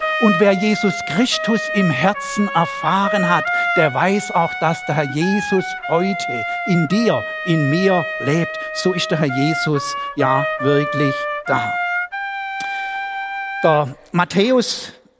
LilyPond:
\new Staff \with { instrumentName = "trumpet" } { \time 4/4 \tempo 4 = 139 dis''4 f''2 dis''4~ | dis''4 cis''2 dis''4 | f''4 fis''2. | gis''4 fis''8 f''2~ f''8 |
dis''1~ | dis''4. f''4 cis''4 dis''8~ | dis''8 d''2 f''4. | g''1 | }